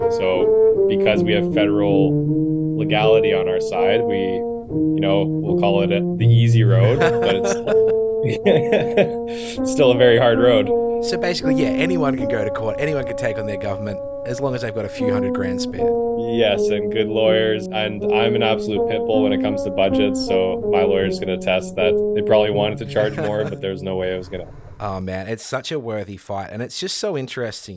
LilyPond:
\new Staff \with { instrumentName = "tuba" } { \time 4/4 \tempo 4 = 80 ais8 a8 g8 f8 dis8 d8 dis4 | a4 ais4~ ais16 dis4 f8.~ | f16 ais,4 ais4 a4 ais8.~ | ais8. c'8 cis'8 c'8 ais4 c'8.~ |
c'16 cis'2.~ cis'8. | b4 ais4 gis4 fis4 | gis4 ais8 c'8 cis'8 c'8 ais8 gis8 | fis4 gis4 cis2 | }